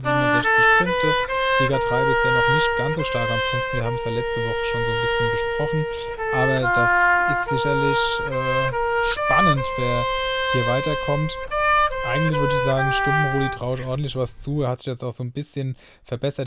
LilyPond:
\new Staff \with { instrumentName = "oboe" } { \time 4/4 \tempo 4 = 141 d'4 a'4 b'4 c''4 | ais'2. c''4~ | c''4 ais'2.~ | ais'2~ ais'8 a'4 f'8~ |
f'4. ais'2 c''8~ | c''8 ais'4 d''4 c''4.~ | c''2. d''4 | c''4 b'4 g'2 | }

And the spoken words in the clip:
67 Punkte. Liga 3 bisher noch nicht ganz so stark am Punkten. Wir haben es ja letzte Woche schon so ein bisschen besprochen. Aber das ist sicherlich äh, spannend, wer hier weiterkommt eigentlich würde ich sagen, Stumpenrudi ich ordentlich was zu. Er hat sich jetzt auch so ein bisschen verbessert.